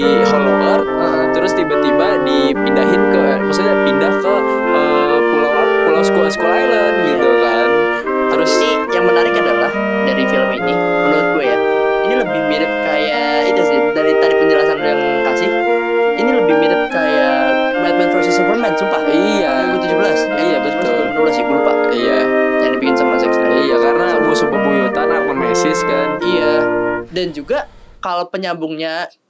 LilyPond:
<<
  \new Staff \with { instrumentName = "trumpet" } { \time 4/4 \tempo 4 = 71 ais'4 a'2 g'4 | ais'4 c''4 d''4 dis''4~ | dis''8 d''4 c''4 d''4 dis''8~ | dis''8 f''4 g''4 f''4.~ |
f''8 dis''4 f''2 g''8 | gis''8 g''8 f''4 g''2 | f''2 dis''4 f''8 dis''8 | d''4 dis''8 d''8 c''4 ais'4 | }
  \new Staff \with { instrumentName = "clarinet" } { \time 4/4 a'8 g'4. fis'4 d'4 | g'4. f'4 ais'4 c''8~ | c''8 ais'4 g'8 a'8 ais'4.~ | ais'8 gis'4 g'4 c''4 ais'8~ |
ais'4. c''4 ais'4. | c''4. ais'4. c''4~ | c''4 ais'8 gis'8 g'4 f'4~ | f'4 ais'8 g'8 a'4 f'4 | }
  \new Staff \with { instrumentName = "horn" } { \time 4/4 ais8 d'8 dis'4 d'8 c'8 ais4 | d'4 c'4 ais8 g'4 f'8~ | f'4. dis'4 f'4 ais8 | c'8 d'4 dis'2 d'8~ |
d'8 g'4 f'4. d'4 | dis'4 f'4 dis'2~ | dis'4 d'4 dis'4 c'4 | ais2 f'8 dis'8 d'4 | }
  \new Staff \with { instrumentName = "bassoon" } { \time 4/4 g4 c4 d4 g4~ | g4 a4 ais8 a8 g8 a8~ | a8 ais4 c'4 ais8 gis8 g8~ | g8 f4 dis4 gis4 ais8~ |
ais8 dis4 a4 ais4. | c'4 d'4 dis'8 d'8 c'8 ais8 | gis4 ais4 c'4 a4 | ais8 a8 g8 dis8 f4 ais,4 | }
>>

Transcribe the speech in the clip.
Hollow Earth Heeh. terus tiba-tiba dipindahin ke eh, maksudnya pindah ke eh, pulau pulau Skull, Skull Island Iya. gitu kan terus Tapi ini yang menarik adalah dari film ini, menurut gue ya, ini lebih mirip kayak itu sih dari tadi penjelasan lu yang kasih. Ini lebih mirip kayak Batman vs Superman, sumpah. iya 2017. Eh, Iya, 2017, betul. 2016 ya, gue lupa. iya Yang dibikin sama Zack Snyder. iya karena Masalah. musuh bebuyutan Arnemesis kan Iya. Dan juga kalau penyambungnya